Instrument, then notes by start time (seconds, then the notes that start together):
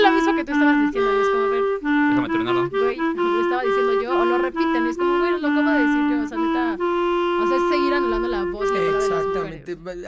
clarinet
0.00 E4
0.48 D4
0.92 G4
1.81 D4
2.26 E4
2.45 F4
2.70 G4
2.95 E4
3.15 F4
3.60 G4
4.06 F4
4.51 E4
4.95 F4
5.40 D4
6.32 E4
6.76 F4
8.57 G4